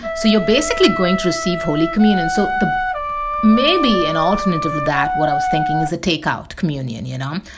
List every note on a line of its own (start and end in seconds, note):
0.02 1.98 E5
1.98 2.93 F#5
2.93 4.90 D5
4.90 5.89 F#5